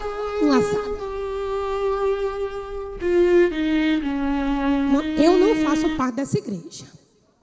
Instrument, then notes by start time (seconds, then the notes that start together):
viola
0.00 G#4
0.99 G4
3.00 F4
3.50 D#4
4.02 C#4
4.99 D#4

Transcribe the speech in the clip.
enlaçada. Eu não faço parte dessa igreja.